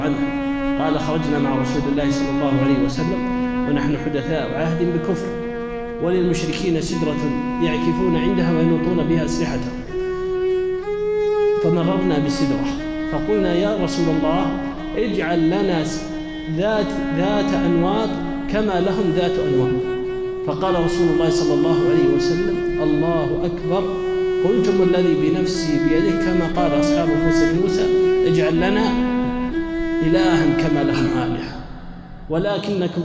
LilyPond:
\new Staff \with { instrumentName = "viola" } { \time 4/4 \tempo 4 = 61 cis'4 b4 cis'4 b4 | ais2. b4~ | b2 fis'4 gis'4 | cis'4 dis'4 cis'4 dis'4~ |
dis'4 cis'2 fis'4~ | fis'4 f'2. | fis'2 e'4 d'8 e'8 | fis'4 b4 e'2 | }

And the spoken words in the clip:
عنه قال خرجنا مع رسول الله صلى الله عليه وسلم ونحن حدثاء عهد بكفر وللمشركين سدرة يعكفون عندها وينوطون بها أسلحتهم. فمررنا بسدرة. فقلنا يا رسول الله اجعل لنا ذات ذات أنواط كما لهم ذات أنواط. فقال رسول الله صلى الله عليه وسلم الله أكبر. قلتم الذي بنفسي بيده كما قال أصحاب موسى لموسى اجعل لنا إلها كما لهم آلهة. ولكنكم